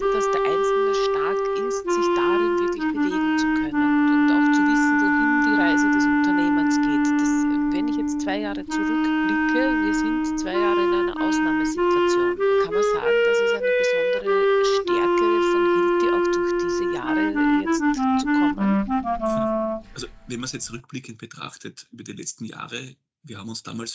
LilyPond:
\new Staff \with { instrumentName = "clarinet" } { \time 4/4 \tempo 4 = 97 g'2. f'4~ | f'8 dis'16 d'16 dis'4 d'2~ | d'1~ | d'2 dis'2~ |
dis'4 f'4 dis'4 f'4 | g'8 gis'8 ais'4 b'4 g'4 | f'2.~ f'8 dis'8 | d'8 e'16 d'16 c'8 d'8 g8 c'16 ais16 a4 | }